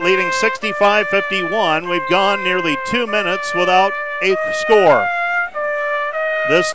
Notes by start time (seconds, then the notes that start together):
0.00 C5
0.61 D5
1.84 C5
3.06 D5
4.29 D#5
4.88 F5
5.53 D5
6.12 D#5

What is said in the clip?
leading 65 51. We've gone nearly two minutes without a score. This